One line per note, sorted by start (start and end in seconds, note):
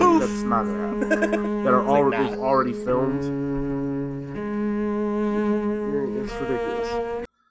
0.00 2.88 G#3
2.90 4.35 C#3
4.35 6.27 G#3
6.27 7.24 A#3